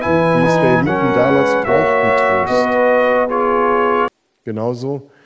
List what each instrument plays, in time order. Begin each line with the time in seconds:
0.00 tuba E3, trombone E4, horn B4, trumpet G#5
0.45 trombone D#4
0.85 tuba F#3, trombone C#4, horn A#4, trumpet F#5
1.24 tuba G#3, horn B4
1.64 tuba A#3, trombone F#4, horn C#5, trumpet E5
2.46 tuba B3, horn B4, trumpet D#5
3.27 trombone F4, horn G#4, trumpet C#5